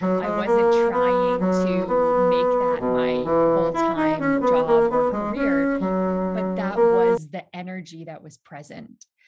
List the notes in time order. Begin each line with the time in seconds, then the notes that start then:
0.01 F#3
0.22 G#3
0.45 A#3
0.92 B3
1.40 F#3
1.87 B3
2.78 B2
3.24 E3
3.73 E4
3.96 D#4
4.19 C#4
4.40 B3
4.66 A#3
4.90 B3
5.11 G#3
5.34 C#4
5.80 F#3
6.75 A#3